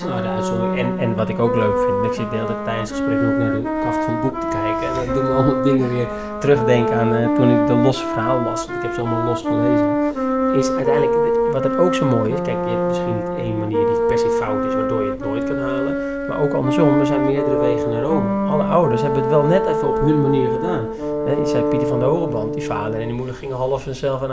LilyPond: \new Staff \with { instrumentName = "bassoon" } { \time 4/4 \tempo 4 = 83 fis2 b4 gis4 | cis'4 dis'4 e'4 c'4 | gis4 a4 d'4 e'4 | f'8 e'8 d'4 c'4 ais4 |
c'4 f2 ais4 | c'4 cis'2 d'4 | d4 g4 a2~ | a4 d2. | }